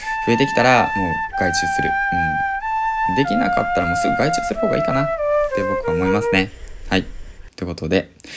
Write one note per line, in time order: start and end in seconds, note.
0.00 1.29 A5
1.31 2.60 G5
2.60 3.23 A5
3.23 4.52 F5
4.54 5.17 E5
5.17 5.49 D5
5.50 5.82 C5
5.82 6.47 A#4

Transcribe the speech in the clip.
増えてきたら、もう外注する。うん。できなかったらもうすぐ外注する方がいいかなって僕は思いますね。はい。ということで、